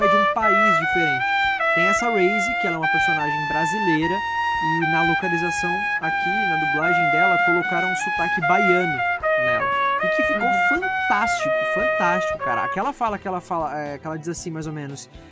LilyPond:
\new Staff \with { instrumentName = "trumpet" } { \time 4/4 \tempo 4 = 150 d''4 e''4 fis''4 g''4 | e''4 f''2 g''4 | a''2 ais''2 | g''4 gis''2 g''4~ |
g''4 f''2 fis''4 | gis''4 f''4 fis''8 f''8 dis''4 | cis''4 dis''4 f''4 fis''4 | f''8 dis''2~ dis''8 cis''4 | }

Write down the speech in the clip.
é de um país diferente. Tem essa Raze, que ela é uma personagem brasileira, e na localização aqui, na dublagem dela, colocaram um sotaque baiano nela. E que ficou uhum. fantástico, fantástico, cara. Aquela fala que ela fala, é, que ela diz assim, mais ou menos.